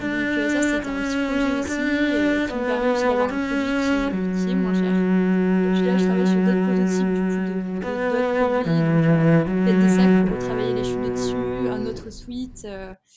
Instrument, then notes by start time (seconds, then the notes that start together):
cello
0.00 D4
0.83 C#4
1.67 D4
2.49 B3
3.29 C#4
4.11 F#3
7.83 B3
8.65 E3
9.46 F#3
10.29 B2